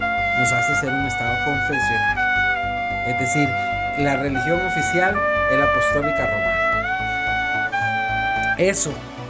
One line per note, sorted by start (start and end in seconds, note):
0.00 0.86 F5
0.86 1.71 F#5
1.71 2.14 G#5
2.16 2.55 F#5
2.55 4.27 F5
4.33 5.14 F#5
5.14 6.00 D5
6.01 6.83 E5
6.83 7.69 F#5
7.71 8.57 G5